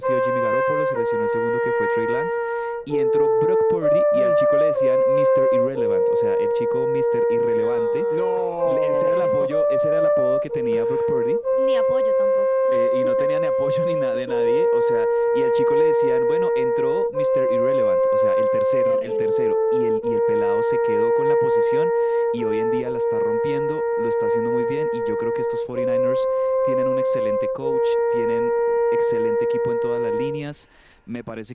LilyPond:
\new Staff \with { instrumentName = "horn" } { \time 4/4 \tempo 4 = 63 c''4 ais'2 a'4 | d''4 c''4 ais'2~ | ais'4 c''4 d''4 ais'4 | c''2. ais'4~ |
ais'2 c''2 | a'4 ais'2~ ais'8 a'8 | ais'2. c''4~ | c''4 ais'2. | }